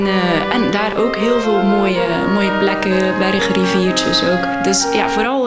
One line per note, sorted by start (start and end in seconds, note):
0.00 0.96 G3
0.00 1.44 G4
0.00 0.96 B4
0.00 0.94 D5
0.95 1.19 C4
0.95 1.92 C5
0.95 1.42 D#5
1.19 1.43 A#3
1.42 1.91 A3
1.42 2.40 F4
1.42 1.90 F5
1.93 2.17 A#3
1.93 2.88 A#4
1.93 2.40 C#5
2.17 2.41 G#3
2.40 2.87 G3
2.40 3.37 D#4
2.40 2.88 D#5
2.87 3.35 G#3
2.87 3.60 G#4
2.87 3.37 C5
3.36 3.84 A#3
3.36 3.83 C#4
3.36 3.84 C#5
3.62 3.80 G4
3.80 4.31 D#4
3.80 4.76 G#4
3.80 4.30 D#5
3.88 4.32 C4
4.30 4.80 C#4
4.30 4.78 F5
4.37 5.26 C#4
4.79 5.26 A#3
4.79 5.26 A#4
4.79 5.26 G5